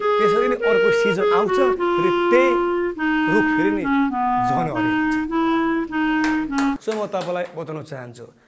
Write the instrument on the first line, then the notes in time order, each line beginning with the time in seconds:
clarinet
0.00 G#4
0.59 A#4
1.17 G#4
1.45 F#4
1.76 F4
2.95 D#4
3.80 C#4
4.09 B3
4.72 D#4
5.27 E4
5.88 D#4
6.47 C#4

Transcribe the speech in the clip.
त्यसरी नै अर्को सिजन आउँछ फेरि त्यही रुख फेरि नि झन् हरियो हुन्छ। सो म तपाईँलाई बताउन चाहन्छु